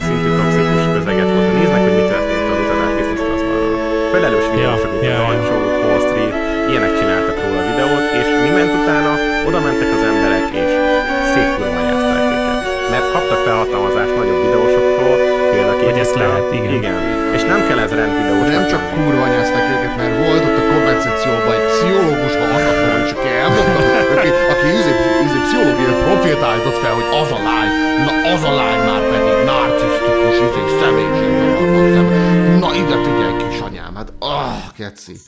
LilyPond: <<
  \new Staff \with { instrumentName = "violin" } { \time 4/4 \tempo 4 = 57 e''4 d''2 cis''4~ | cis''4 d''4 e''4 fis''4~ | fis''8 g''8 a''4 g''4 fis''4~ | fis''4 d''2. |
e''4 fis''4 g''4 e''4~ | e''4 f''4 g''4 a''4~ | a''4 ais''4 g''4 f''8 dis''8 | d''4 c''2 ais'4 | }
  \new Staff \with { instrumentName = "violin" } { \time 4/4 gis'4 a'4 b'4 a'4~ | a'4 fis'4 a'2~ | a'2 b'8 cis''8 d''4 | cis''4 b'2. |
a'2 b'4 a'4 | cis''4 d''4 c''2 | d''2 ais'4 c''4~ | c''8 ais'4. a'4 f'4 | }
  \new Staff \with { instrumentName = "viola" } { \time 4/4 b4 fis'4 e'2~ | e'4 d'4 e'4 d'4~ | d'4 e'4 d'8 cis'8 b4 | fis'1 |
e'4 d'2 e'4 | a'2 g'4 f'4~ | f'2 dis'4 c'4 | d'8 f'8 g'8 c'8 f'8 dis'8 d'4 | }
  \new Staff \with { instrumentName = "cello" } { \time 4/4 e4 fis4 gis4 a4~ | a4 b4 cis'4 d'4~ | d'4 cis'4 b2 | ais4 b2. |
cis'4 d'4 b4 cis'4 | a4 d'4 e'4 f'8 e'8 | d'8 c'8 ais4 dis'4 a4 | ais4 dis4 f4 ais,4 | }
>>